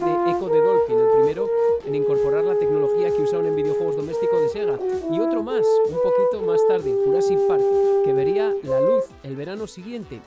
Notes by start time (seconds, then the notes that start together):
0.00 F4
0.46 A#4
0.88 A4
1.36 A#4
1.83 G#4
4.09 A#4
4.54 G#4
4.79 F#4
5.01 E4
5.47 A4
5.91 B4
6.38 A4
6.81 G4
8.66 C5